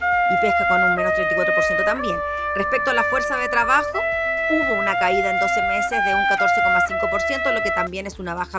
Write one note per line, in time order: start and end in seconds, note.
0.00 0.97 F5
0.97 1.95 D#5
1.97 3.93 D5
3.93 4.90 E5
4.90 5.88 F5
5.91 6.38 G5
6.38 6.87 F5
6.89 7.87 E5